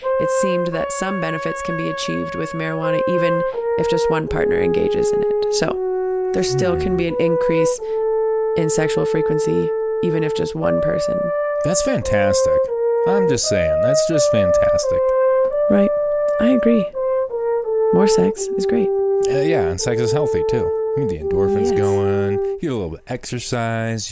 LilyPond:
\new Staff \with { instrumentName = "horn" } { \time 4/4 \tempo 4 = 85 c''4 cis''2. | c''4 ais'4 gis'2 | fis'2 b'4 a'4~ | a'2. d''4~ |
d''4 c''4 ais'4 dis''4 | d''4 c''4 d''2 | c''8 ais'8 a'4 g'2 | a'2 g'2 | }